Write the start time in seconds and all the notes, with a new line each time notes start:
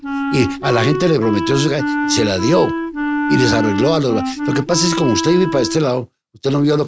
0.00 C#4
0.59 F#4
1.17 E4
1.74 D4
2.34 E4
2.92 D4
4.05 C4
4.35 D4
4.66 E4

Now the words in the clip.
Y a la gente le prometió su y se la dio. Y les arregló a los. Lo que pasa es que como usted vive para este lado, usted no vio lo